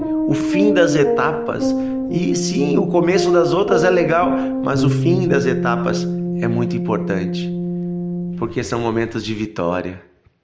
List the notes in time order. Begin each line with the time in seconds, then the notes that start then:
0.00 D#4
0.52 D4
1.03 A#3
1.59 C4
2.09 F3
3.14 F4
3.66 A#3
4.21 C4
4.73 C3
5.25 F3